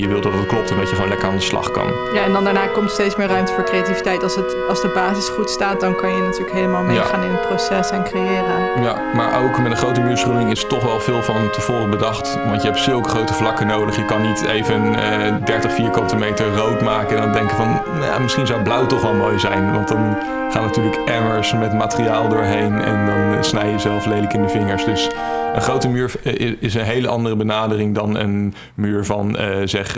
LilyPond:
<<
  \new Staff \with { instrumentName = "flute" } { \time 4/4 \tempo 4 = 74 cis''2 dis''4 e''4 | fis''8 e''8 dis''2 cis''4 | dis''4 f''4 fis''4 gis''4 | f''4 dis''2 f''4 |
g''4 gis''4 fis''4 f''4 | dis''4 f''8 g''8 gis''2 | g''2 f''2 | dis''4 f''2 g''4 | }
  \new Staff \with { instrumentName = "oboe" } { \time 4/4 ais'2 b'2 | cis''4 b'2 cis''4 | b'2 cis''4 gis'4~ | gis'8 ais'8 c''2 cis''8 c''8 |
ais'4 c''4 ais'4 gis'8 ais'8 | c''8 dis''8 cis''4 c''4 ais'4~ | ais'4 c''2 ais'8 gis'8 | g'4 c''4 ais'2 | }
  \new Staff \with { instrumentName = "clarinet" } { \time 4/4 fis'2. gis'4 | fis'1~ | fis'4 gis'4 fis'4 dis'4 | f'8 fis'8 gis'2. |
dis'2 cis'8 dis'8 f'8 fis'8 | gis'2. f'4 | dis'2. d'4 | dis'2 d'4 ais4 | }
  \new Staff \with { instrumentName = "bassoon" } { \time 4/4 fis2 b4 ais8 gis8 | ais4 b2 ais4 | b4 ais8 gis8 ais4 c'4 | cis'4 gis2 cis'4 |
dis'4 gis4 ais8 c'8 cis'4 | gis8 c'8 cis'8 dis'8 f'8 c'8 cis'8 ais8 | dis'8 d'8 c'8 ais8 gis4 ais4 | c'8 ais8 gis4 ais4 dis4 | }
>>